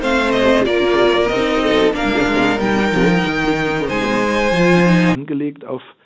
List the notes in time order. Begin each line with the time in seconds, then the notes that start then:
0.00 A3 C4 C5 F5
0.31 D#5
0.63 A#3 F4 A#4 D5
1.27 C4 D#4 D#5
1.62 A4
1.93 A#3 D4 A#4 F5
2.27 G#3
2.58 G3 D#4 G5
2.91 F3
3.25 D#3
3.86 G#3 C5 G#5
4.51 F3 F4
4.85 D#4